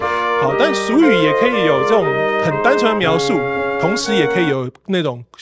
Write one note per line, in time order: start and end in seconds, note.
0.00 0.49 A#3
0.00 0.50 F4
0.00 1.00 A#4
0.00 0.47 D5
0.47 1.00 G3
0.47 1.01 G4
0.47 0.98 D#5
1.00 1.50 A3
1.00 2.01 F4
1.00 1.51 C5
1.00 1.25 F5
1.26 1.51 D#5
1.50 1.75 A#3
1.50 2.52 A#4
1.50 2.01 D5
1.75 1.98 G#3
1.98 2.49 G3
1.98 3.02 D#4
1.98 2.51 D#5
2.51 3.02 G#3
2.51 4.03 G#4
2.51 3.01 C5
3.02 3.52 C#3
3.02 4.53 C#4
3.02 4.04 F5
3.55 4.05 C#4
4.03 4.53 A#3
4.03 4.53 A#4
4.03 4.53 F#5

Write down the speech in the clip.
好，但俗语也可以有这种很单纯的描述，同时也可以有那种